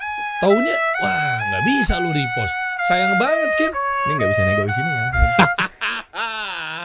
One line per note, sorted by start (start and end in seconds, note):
0.00 0.47 G#5
0.49 0.94 E5
0.94 1.38 F#5
1.38 1.85 G#5
1.88 2.78 F#5
2.78 3.24 F5
3.25 3.72 D#5
3.73 4.18 C#5
4.18 4.65 D#5
4.67 5.12 F#5
5.12 5.58 F5